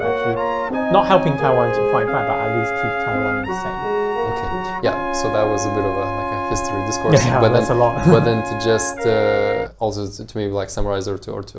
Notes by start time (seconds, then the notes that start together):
0.00 A#3 F#4 C#5 F#5
0.35 F4 A#5
0.69 C4 D#4 D#5 G#5
1.06 C#5
1.37 A#3 G#4
1.44 C5
1.75 G#3
2.07 C#4 C#5 F5
3.12 C4
3.43 F#3 F#4 A#5
3.82 G#3
4.15 A#3
4.51 F#3
4.83 C#4 F4 G#5
8.96 A#4 F5